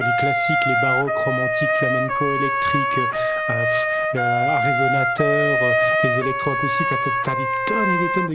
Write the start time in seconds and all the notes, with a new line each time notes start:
0.00 F5
1.06 D#5
2.08 C#5
3.12 D#5
4.16 F5
5.17 D#5
6.21 C#5
7.26 C5